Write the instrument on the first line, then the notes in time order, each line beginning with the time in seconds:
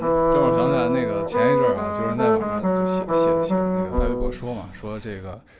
bassoon
0.00 E3
1.31 B3
1.75 G#3
2.16 A3
2.39 G#3
2.62 F#3
3.07 E3
3.48 F#3
3.89 B2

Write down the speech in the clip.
你这让我想起来那个前一阵儿啊，就是在网上就写写写那个发微博说嘛，说这个